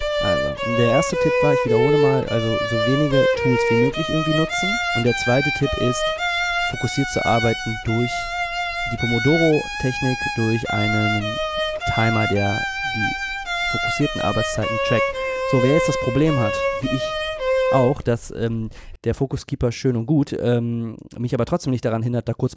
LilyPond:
\new Staff \with { instrumentName = "violin" } { \time 4/4 \tempo 4 = 107 d''4 cis''4 b'4 a'4 | d''4. c''8 ais'4 dis''4 | f''4 g''4 dis''4 f''4 | fis''2 f''2 |
fis''4 gis''2 f''4 | dis''4 f''4 g''2 | f''4 dis''4 cis''4 c''4~ | c''4 cis''4 dis''4 c''4 | }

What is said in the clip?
Also, der erste Tipp war, ich wiederhole mal, also so wenige Tools wie möglich irgendwie nutzen. Und der zweite Tipp ist, fokussiert zu arbeiten durch die Pomodoro-Technik, durch einen Timer, der die fokussierten Arbeitszeiten trackt. So, wer jetzt das Problem hat, wie ich auch, dass ähm, der Focus Keeper schön und gut ähm, mich aber trotzdem nicht daran hindert, da kurz